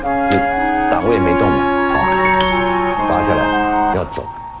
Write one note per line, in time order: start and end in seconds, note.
0.00 0.98 C#3
0.00 0.52 C#4
0.00 0.98 G#4
0.00 0.49 F5
0.49 0.99 F#5
0.56 1.02 D#4
0.98 1.98 C#4
0.98 1.99 F4
0.98 2.95 C#5
0.98 1.97 G#5
1.97 2.97 F#3
1.97 2.48 F#4
1.97 2.46 A#5
2.48 2.96 F4
2.48 3.47 G#5
2.96 3.94 G#3
2.96 3.94 D#4
2.96 3.94 C5
3.49 3.94 F#5